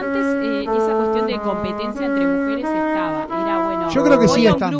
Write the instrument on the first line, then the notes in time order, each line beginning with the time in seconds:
bassoon
0.00 C#4
0.65 A3
1.30 G#3
1.94 C#4
2.62 D#4
3.29 E4
3.93 E3